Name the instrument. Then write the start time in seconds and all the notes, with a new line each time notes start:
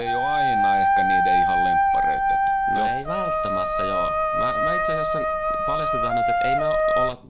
flute
0.00 G5
3.04 D#5
6.09 F5
6.58 D#5